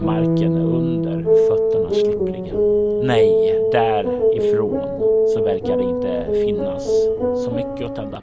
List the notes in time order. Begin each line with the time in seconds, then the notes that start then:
0.00 E3
1.23 A3
1.89 G#3
2.18 F#3
2.52 G#3
3.11 A3
4.04 B3
4.19 A3
4.36 G#3
4.71 C#4
4.98 A3
5.63 B3
6.25 G#3
6.57 C#4
6.85 A3
7.19 B3
7.51 C#4